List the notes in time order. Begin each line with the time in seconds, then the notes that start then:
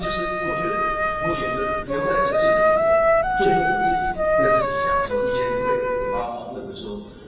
0.01 D#5
1.87 C#5
2.31 D#5
2.76 E5
3.22 F#5
4.15 D#5
4.61 C#5
5.08 B4